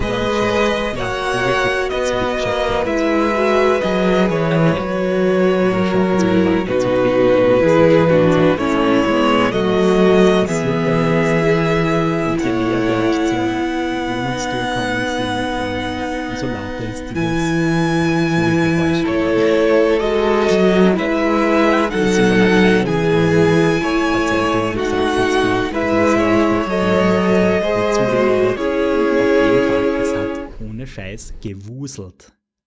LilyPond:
<<
  \new Staff \with { instrumentName = "violin" } { \time 4/4 \tempo 4 = 63 dis''4 fis''4 dis''4 e''4 | dis''8 cis''2~ cis''8 b'4~ | b'4 cis''4 dis''4 e''4~ | e''4 fis''2.~ |
fis''2 gis''2 | cis''4 dis''4 e''4 fis''4 | gis''2 fis''4 e''4 | dis''2 cis''2 | }
  \new Staff \with { instrumentName = "violin" } { \time 4/4 b'4 cis''4 b'2~ | b'2 ais'4 fis'4 | gis'8 fis'8 e'4 fis'4 gis'4~ | gis'4 cis''4 b'2~ |
b'1 | a'2 b'4 a'4 | gis'4 cis''4 fis'4 b'8 cis''8~ | cis''4 c''4 gis'2 | }
  \new Staff \with { instrumentName = "viola" } { \time 4/4 gis'4 fis'2 e'8 fis'8 | gis'4 fis'4. e'8 dis'4 | e'8 d'8 cis'8 b8 a4 b4 | e'2. dis'4~ |
dis'2 e'2~ | e'4 fis'4 e'4 dis'4 | e'2 dis'4 e'4 | a'4 gis'8 fis'8 e'2 | }
  \new Staff \with { instrumentName = "cello" } { \time 4/4 gis4 ais4 b8 ais8 gis4 | fis8 e8 fis2 b,4 | e4 a8 gis8 fis4 e4~ | e4 a4 b2~ |
b2 e2 | a4 gis8 fis8 gis4 fis4 | e4 a2 gis4 | fis4 gis4 cis'2 | }
>>